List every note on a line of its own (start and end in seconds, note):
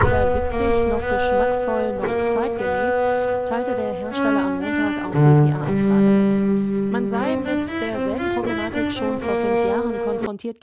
0.03 0.51 B3
0.51 1.00 A#3
1.00 2.03 B3
2.06 2.57 A#3
2.57 4.11 B3
4.11 4.61 C#4
4.61 5.12 D4
5.13 5.65 D3
5.66 7.20 G3
7.20 7.45 C4
7.45 7.67 D4
7.67 7.93 E4
7.93 8.18 C4
8.18 8.43 F4
8.45 8.71 E4
8.72 8.95 D4
8.95 9.21 C4
9.21 10.24 A#3